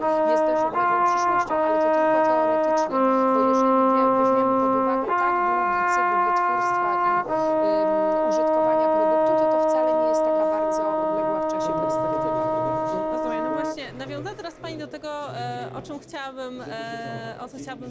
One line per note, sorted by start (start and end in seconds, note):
0.00 0.72 D#4
0.74 1.46 F4
1.49 2.90 D#4
2.90 5.07 C4
5.08 7.25 F4
7.27 13.78 D#4